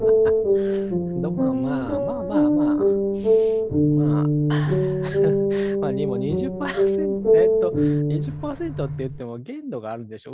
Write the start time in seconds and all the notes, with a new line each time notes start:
0.00 A3
0.44 G3
0.90 F3
1.37 C4
1.88 C#4
2.31 D4
2.78 G3
3.23 A3
3.71 D3
4.69 F#3
5.12 G3
6.30 F#3
6.75 G3
7.24 A3
7.73 D3